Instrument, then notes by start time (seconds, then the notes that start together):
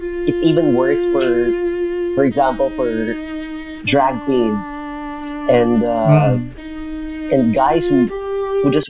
viola
0.00 F4
2.30 D#4
3.85 D4
6.57 D#4
7.69 F4
8.09 G4